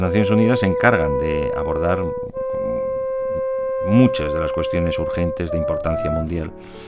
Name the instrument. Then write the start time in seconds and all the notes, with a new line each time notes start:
horn
0.00 B4
2.32 C5
5.46 D5
5.85 E5